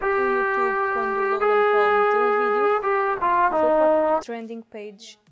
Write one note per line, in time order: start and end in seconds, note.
0.01 1.40 G4
1.40 2.81 G#4
2.82 3.17 G4
3.21 3.51 F4
3.51 4.22 D#4